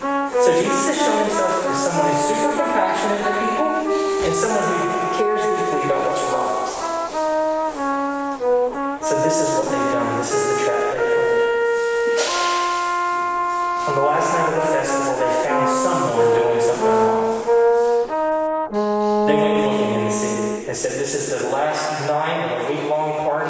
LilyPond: \new Staff \with { instrumentName = "trombone" } { \time 4/4 \tempo 4 = 93 cis'8 b8 cis'8 d'8 e'8 cis'8 d'4 | e'4 fis'4 g'4 fis'4~ | fis'2~ fis'8 e'8 dis'4 | cis'4 b8 cis'8 dis'4 cis'4 |
gis'4 ais'2 f'4~ | f'2~ f'8 dis'8 cis'8 dis'8 | c'4 ais4 a4 ais4 | dis'4 gis2. | }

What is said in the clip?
So Jesus has shown himself as someone who's super compassionate to people and someone who cares deeply about what's right. So this is what they've done. This is the trap they played. On the last night of the festival, they found someone doing something wrong. They went looking in the city. and said, This is the last night of a week long party.